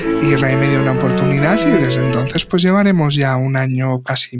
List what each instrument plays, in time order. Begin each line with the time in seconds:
0.00 cello A2, viola C#4 E4, clarinet A4
0.45 cello A3, viola E4 A4, clarinet C#5
0.68 cello G#3
0.91 cello F#3, viola F#4, clarinet D#5
1.35 cello G#3, viola E4 B4, clarinet E5
1.61 cello E3
1.85 cello A3, clarinet C#5
2.08 viola A4